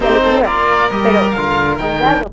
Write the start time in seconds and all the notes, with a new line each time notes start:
0.00 C4 D#4 G4 C5
0.22 A4
0.44 A#3 F4 A#4 D5
0.90 G3 G4 D#5
1.30 F5
1.36 D3 F4
1.78 D#3 D#4 G5
2.04 D4